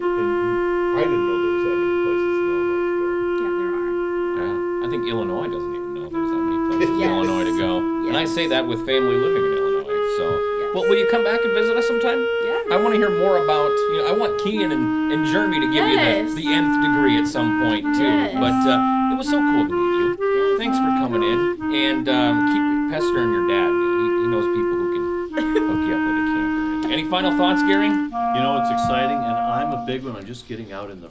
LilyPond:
\new Staff \with { instrumentName = "clarinet" } { \time 4/4 \tempo 4 = 64 f'1~ | f'2~ f'8 e'4.~ | e'4. g'4 gis'4 ais'8~ | ais'4. gis'2 dis'8~ |
dis'4. d'4 dis'8 d'8 c'8~ | c'8 d'8 f'8 g'8 c'8 f'8 dis'8 d'8~ | d'8 f'2~ f'8 dis'4~ | dis'4 d'4 ais2 | }